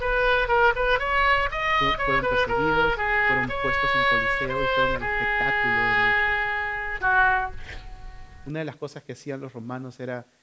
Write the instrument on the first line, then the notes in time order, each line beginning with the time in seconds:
oboe
0.00 B4
0.48 A#4
0.75 B4
0.99 C#5
1.51 D#5
1.98 C#5
2.22 B4
2.48 A#4
2.97 G#4
3.48 C#5
4.48 C5
5.00 G#4
7.00 F#4